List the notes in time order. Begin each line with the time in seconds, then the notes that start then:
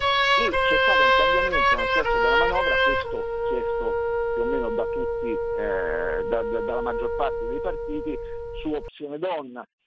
0.00 C#5
0.52 C5
1.51 C#5
1.77 C5
2.04 A#4
2.53 C5
3.04 A#4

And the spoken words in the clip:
e c'è stato un cambiamento nel testo della manovra, questo chiesto più o meno da tutti, eh, da, da, dalla maggior parte dei partiti, su opzione donna,